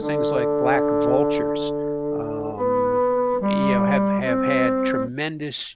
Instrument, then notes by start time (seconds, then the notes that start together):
bassoon
0.00 D3
2.56 B3
3.40 G3
4.23 C4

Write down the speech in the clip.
things like black vultures, um, you know, have have had tremendous